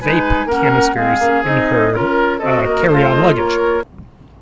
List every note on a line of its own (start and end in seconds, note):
0.00 0.45 G#3
0.00 0.49 D#4
0.00 0.46 B4
0.00 0.48 G#5
0.45 0.93 A#3
0.45 0.96 C#4
0.45 0.94 A#4
0.45 0.95 F#5
0.95 1.19 G#3
0.95 1.20 C4
0.95 1.93 G#4
0.95 1.43 F5
1.19 1.42 A#3
1.19 1.43 C#4
1.42 1.90 C4
1.42 1.91 D#4
1.42 1.93 D#5
1.92 2.41 C#4
1.92 2.40 F4
1.92 2.39 A#4
1.92 2.38 A#4
2.38 2.65 C4
2.38 2.90 F#4
2.38 2.62 A4
2.38 2.87 D#5
2.64 2.89 A#3
2.64 2.87 A#4
2.87 3.36 A3
2.87 3.83 F4
2.87 3.35 C5
2.87 3.11 F5
3.11 3.35 D#5
3.35 3.83 A#3
3.35 3.83 A#4
3.35 3.83 C#5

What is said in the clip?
vape canisters in her uh, carry-on luggage,